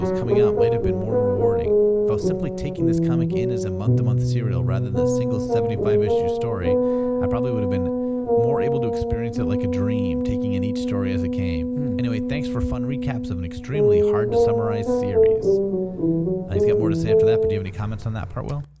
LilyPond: \new Staff \with { instrumentName = "tuba" } { \time 4/4 \tempo 4 = 109 fis8 gis8 ais8 fis8 b8 ais8 gis4 | fis4 e4 fis4 b,4~ | b,4 b4 ais8 gis8 ais4 | b2. ais4~ |
ais4 b2.~ | b1~ | b4 gis4 ais4 b8 a8 | g8 fis8 e8 fis8 gis8 e8 a4 | }